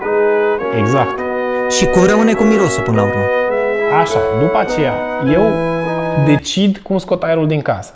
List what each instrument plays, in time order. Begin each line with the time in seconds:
0.00 tuba G#3, trombone D#4, horn G#4, trumpet B4
0.58 tuba A#3, trombone C#4, horn F#4, trumpet C#5
1.16 trombone B3, tuba B3, trumpet D#5
2.33 tuba A#3, trombone C#4, trumpet E5
2.91 tuba B3, trombone B3, trumpet D#5
3.47 tuba G#3, trumpet E5
3.56 horn G#4
3.78 trombone E4
4.08 tuba A3, horn C#5, trumpet F#5
4.66 tuba B3, trombone D#4, horn B4
5.25 tuba E3, trombone E4, trumpet G#5
5.85 trombone D#4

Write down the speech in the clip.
Exact. Și cum rămâne cu mirosul până la urmă? Așa, după aceea, eu decid cum scot aerul din casă.